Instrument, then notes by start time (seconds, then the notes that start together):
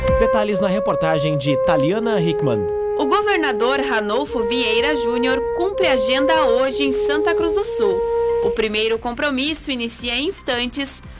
horn
0.01 C5
0.50 C#5
1.44 C5
1.91 G#4
4.29 A#4
5.72 C5
6.68 G#4
7.64 A#4